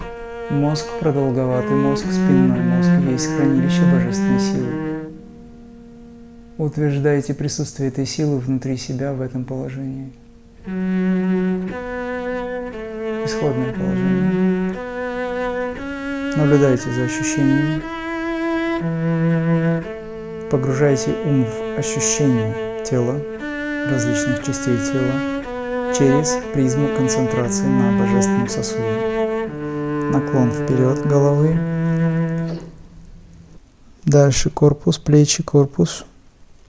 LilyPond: \new Staff \with { instrumentName = "cello" } { \time 4/4 \tempo 4 = 59 ais4. gis8 fis8 f8 dis8 f8 | g8 dis8 ais2.~ | ais2~ ais8 fis4 b8~ | b8 a4 fis4 b4 cis'8~ |
cis'8 dis'4 e'4 e4 a8~ | a2. d'4 | cis'4 b4 a4 g4 | a4 d2 e4 | }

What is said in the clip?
Мозг, продолговатый мозг, спинной мозг есть хранилище божественной силы. Утверждайте присутствие этой силы внутри себя в этом положении. Исходное положение. Наблюдайте за ощущениями. Погружайте ум в ощущение тела, различных частей тела– через призму концентрации на божественном сосуде. Наклон вперед головы. Дальше корпус, плечи, корпус.